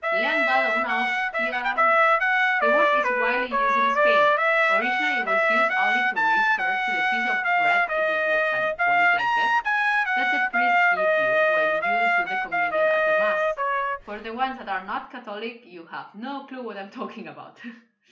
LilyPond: \new Staff \with { instrumentName = "trumpet" } { \time 4/4 \tempo 4 = 137 e''2 fis''4 e''8 fis''16 g''16 | e''4 fis''4 d''4 b'4 | cis''4 d''4 e''4 fis''4 | e''4 fis''4 a''4 fis''4~ |
fis''4 f''4 dis''2 | f''4 ais''4 gis''4 fis''4 | f''4 dis''2 f''4 | fis''8 f''8 dis''2 cis''4 | }